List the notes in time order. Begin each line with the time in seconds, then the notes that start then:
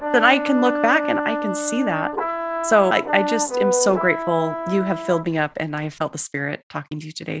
0.00 D4
2.19 E4
3.06 D4
3.49 B3
3.95 E4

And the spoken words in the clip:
And I can look back and I can see that. So I, I just am so grateful. You have filled me up and I have felt the spirit talking to you today.